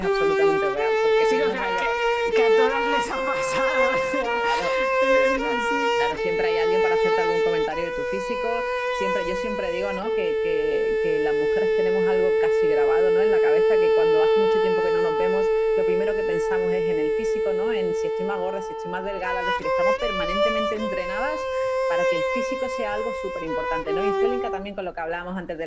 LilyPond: \new Staff \with { instrumentName = "violin" } { \time 4/4 \tempo 4 = 78 g'4 a'4 ais'4 a'8 ais'8 | c''4. ais'8 c''4 ais'4 | a'2 b'2~ | b'4 a'2.~ |
a'1~ | a'1~ | a'4 b'8 c''8 d''4 c''4~ | c''2~ c''8 b'8 g'4 | }